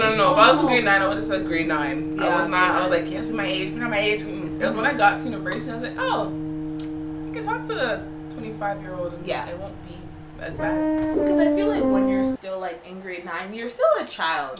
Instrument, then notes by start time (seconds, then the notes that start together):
tuba
0.02 D#3
10.58 D#4
11.17 D4
11.77 C4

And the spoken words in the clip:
no, no! No. If I was in grade nine, I would have said grade nine. I was not. I was grade like, yes, be my age. Be not my age. Mm. It was when I got to university. I was like, oh, you can talk to a twenty-five year old, and Yeah. it won't be as bad. Because I feel like when you're still like in grade nine, you're still a child.